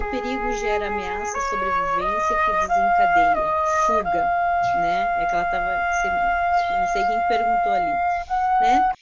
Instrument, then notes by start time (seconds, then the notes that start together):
flute
0.00 G#4
1.34 C#5
2.00 D#5
2.68 F5
3.35 D#5
4.04 F5
8.26 F#5